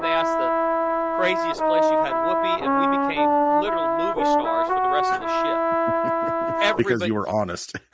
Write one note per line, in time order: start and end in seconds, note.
0.00 1.57 E4
1.57 2.07 D#4
2.07 2.59 E4
2.63 3.14 C#4
3.14 3.65 D4
3.65 4.17 E4
4.18 4.43 D4
4.43 4.68 E4
4.68 5.20 F#4
5.21 6.77 E4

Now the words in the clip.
They asked the craziest place you've had whoopee, and we became literal movie stars for the rest of the ship. because you were honest.